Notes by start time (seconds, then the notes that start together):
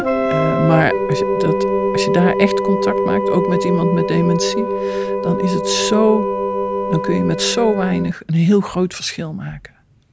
0.00 C4 G4 C5 E5
0.83 G3 B4 D5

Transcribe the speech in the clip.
Eh, maar als je, dat, als je daar echt contact maakt, ook met iemand met dementie, dan is het zo, dan kun je met zo weinig een heel groot verschil maken.